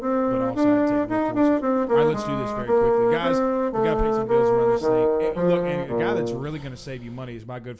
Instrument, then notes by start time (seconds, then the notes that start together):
bassoon
0.00 C4
0.54 D4
1.09 D#4
1.34 D4
1.60 C4
1.88 A#3
2.12 G#3
2.66 A#3
3.21 C4
3.72 A3
4.27 A#3
4.80 D#3
5.34 F3
5.86 A#2